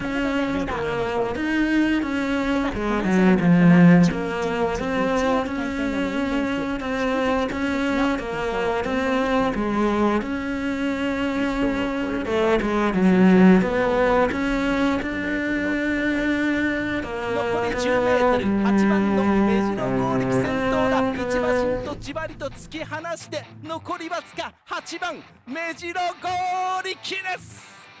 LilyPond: \new Staff \with { instrumentName = "cello" } { \time 4/4 \tempo 4 = 88 cis'4 ais4 dis'4 cis'4 | gis8 fis8 f4 ais4 c'4 | cis'2 c'4 cis'4 | ais4 c'4 gis4 cis'4~ |
cis'2 a8 gis8 fis4 | b4 cis'4 d'2~ | d'4 ais4 b4 g4~ | g4 c4 c'4 b4 | }